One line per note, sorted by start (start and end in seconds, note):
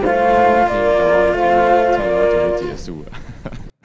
0.00 0.67 A3
0.00 0.66 C5
0.00 0.67 F5
0.06 2.70 F4
0.67 1.33 A#3
0.67 1.33 A#4
0.67 1.32 D5
1.32 1.98 A3
1.32 2.00 C5
1.32 1.97 F5
1.97 2.68 A#3
1.97 2.67 A#4
1.97 2.63 D5